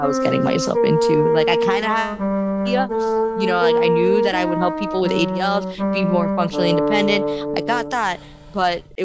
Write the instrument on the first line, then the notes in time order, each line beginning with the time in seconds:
bassoon
0.00 C4
0.72 A#3
1.80 G#3
2.18 G3
2.88 A3
3.58 A#3
4.30 D#4
5.02 F#3
5.78 G3
6.51 D3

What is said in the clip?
i was getting myself into. Like i kind of had idea you know, like I knew that I would help people with ADLs be more functionally independent. I got that, but it